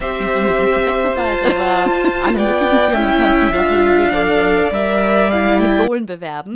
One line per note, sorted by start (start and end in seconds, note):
0.00 1.15 C4
0.00 1.15 G4
0.00 2.36 C5
0.00 1.17 E5
1.15 2.91 F4
1.15 2.33 F4
1.15 2.34 A5
2.33 2.92 B3
2.33 2.93 D5
2.33 3.53 G5
2.93 3.51 C#4
2.93 3.53 E4
2.93 4.11 E5
3.53 4.70 D4
3.53 4.12 F4
3.53 4.71 F5
4.13 4.72 A4
4.13 5.88 D5
4.70 5.88 G3
4.70 5.31 A#4
4.70 5.30 E5
5.30 5.88 E4
5.30 5.59 F5
5.59 5.88 G5